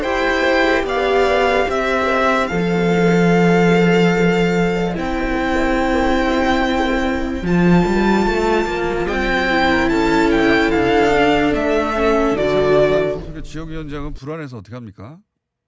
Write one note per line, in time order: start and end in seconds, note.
0.00 0.83 E4
0.00 2.49 G4
0.00 0.82 C5
0.00 0.84 G5
0.83 1.66 B3
0.83 1.67 D5
0.83 1.70 F5
1.67 2.50 C4
1.67 9.68 C5
1.67 2.47 E5
2.47 4.97 F3
2.47 4.93 A4
2.47 4.93 F5
4.93 7.42 C4
4.93 7.40 E4
4.93 7.45 G5
7.42 7.83 F3
7.42 9.50 F4
7.42 9.07 A5
7.85 8.26 G3
8.26 8.65 A3
8.65 9.06 A#3
9.07 9.91 C4
9.07 9.89 G5
9.50 11.10 E4
9.69 9.89 A#4
9.89 10.73 C#4
9.89 13.18 A4
9.89 10.30 A5
10.30 10.71 G5
10.71 11.53 D4
10.71 11.53 F5
11.10 11.92 D4
11.53 12.36 A3
11.53 12.36 E5
11.95 12.36 C#4
12.36 13.18 D3
12.36 13.18 F#4
12.36 13.18 D5